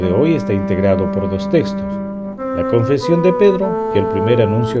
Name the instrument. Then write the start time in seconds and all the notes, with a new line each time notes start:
bassoon
0.00 G3
2.37 C4
2.99 B3
3.61 A3